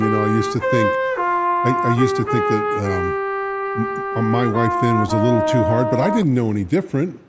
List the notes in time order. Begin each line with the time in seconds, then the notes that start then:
0.00 G4
0.61 C5
1.16 F4
1.97 G4
2.26 G#4
2.84 G4
4.54 F4
5.08 D#4